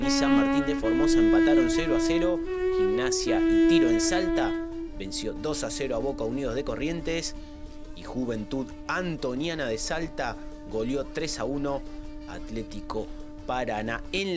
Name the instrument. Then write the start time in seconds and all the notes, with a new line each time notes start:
viola
0.01 C#4
0.83 E4
2.44 F#4
3.24 E4
4.86 D4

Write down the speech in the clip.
y San Martín de Formosa empataron 0 a 0. Gimnasia y Tiro en Salta venció 2 a 0 a Boca Unidos de Corrientes. Y Juventud Antoniana de Salta goleó 3 a 1 Atlético Paraná. En